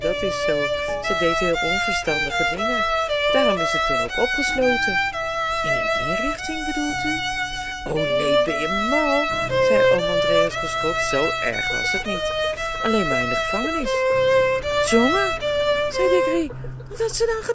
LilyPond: \new Staff \with { instrumentName = "violin" } { \time 4/4 \tempo 4 = 117 d''2 e''4 f''4 | g''8 f''8 e''4 d''4 e''4 | fis''4 g''4 e''2~ | e''8 fis''2. d''8~ |
d''8 e''2 c''4 d''8~ | d''8 e''2 fis''4 dis''8~ | dis''8 e''2~ e''8 c''4~ | c''8 d''8 e''4 d''4 c''4 | }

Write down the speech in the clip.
Dat is zo. Ze deed heel onverstandige dingen. Daarom is ze toen ook opgesloten. In een inrichting bedoelt u? Oh nee, ben je mal? zei oom Andreas geschokt. Zo erg was het niet. Alleen maar in de gevangenis. Jongen, zei Dickery, wat had ze dan